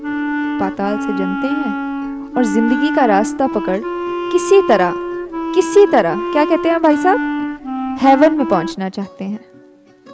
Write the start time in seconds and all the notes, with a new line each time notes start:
0.00 D4
0.79 C#4
2.30 D4
3.40 E4
3.79 F4
5.29 E4
6.05 F4
6.82 D4
7.62 C4
7.99 D4
8.34 E4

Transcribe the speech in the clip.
पाताल से जनते हैं और ज़िंदगी का रास्ता पकड़, किसी तरह किसी तरह, क्या कहते हैं भाई साहब? हेवन में पहुँचना चाहते हैं।